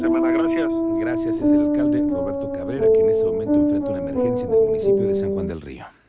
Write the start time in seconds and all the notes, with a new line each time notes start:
0.00 E4
1.40 D4
2.08 C#4
2.77 A3
3.45 D4
3.80 C#4
4.14 B3
4.48 A3
4.82 G3